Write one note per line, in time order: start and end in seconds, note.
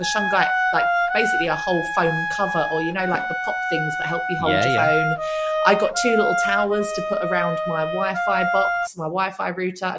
0.00 0.37 G#5
0.37 0.74 F#5
0.74 1.08 F5
1.08 1.45 F#5
1.46 2.94 G#5
2.96 4.44 F#5
4.44 5.16 F5
5.16 5.91 D#5
5.93 6.67 F5
6.68 8.13 D#5
8.13 8.87 F5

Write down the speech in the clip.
a shungite like basically a whole phone cover or you know like the pop things that help you hold Yeah, your yeah. phone i got two little towers to put around my wi-fi box my wi-fi router i